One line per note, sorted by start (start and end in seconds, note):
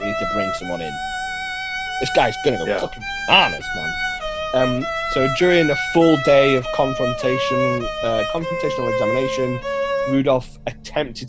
0.00 0.60 E5
0.60 3.00 F#5
3.00 3.60 G5
3.60 4.20 F#5
4.20 4.80 D#5
4.81 5.39 E5
5.39 5.99 F#5
6.01 6.61 E5
6.63 7.20 D#5
7.20 7.80 C#5
7.80 8.40 D#5
8.42 9.62 C5
9.62 10.22 C#5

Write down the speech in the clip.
We need to bring someone in. This guy's gonna go Yeah. fucking bananas, man. Um, so during a full day of confrontation, uh, confrontational examination, Rudolf attempted